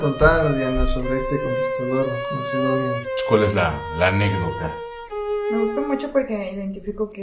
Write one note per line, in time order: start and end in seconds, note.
0.00 1.02 D#5
1.02 2.02 C5
2.02 3.03 C#5
3.03 3.54 C5
3.56 5.08 A#4
5.08 6.10 G#4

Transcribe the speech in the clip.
contar, Diana, sobre este conquistador macedonio? ¿Cuál es la, la anécdota? Me gustó mucho porque identifico que